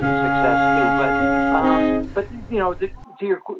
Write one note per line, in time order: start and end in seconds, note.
0.00 1.19 C#3
0.00 1.62 C#4
0.00 2.04 G#4
0.00 1.62 F5
1.19 1.59 C#4
1.61 2.01 C4
1.61 2.03 D#4
1.61 2.02 D#5